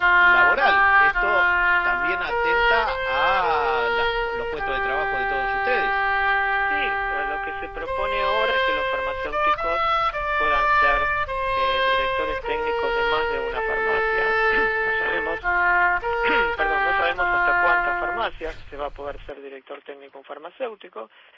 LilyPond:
\new Staff \with { instrumentName = "oboe" } { \time 4/4 \tempo 4 = 105 f'4 g'4 f'2 | ais'4 c''4 ais'2 | g'1~ | g'4.~ g'16 c''2~ c''16~ |
c''16 d''8 e''4 d''2 c''16~ | c''4.~ c''16 ais'2 a'16~ | a'2. f'4 | ais'4 g'4 f'2 | }